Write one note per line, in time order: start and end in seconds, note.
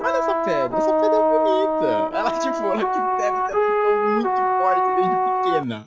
0.00 0.70 E4
0.70 2.11 D#4
2.11 2.80 E4
2.80 3.51 F#4
3.53 4.23 G#4
4.24 5.63 F#4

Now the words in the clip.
Olha essa pedra. Essa pedra é bonita. Ela, tipo, ela um déficit de atenção muito forte desde pequena.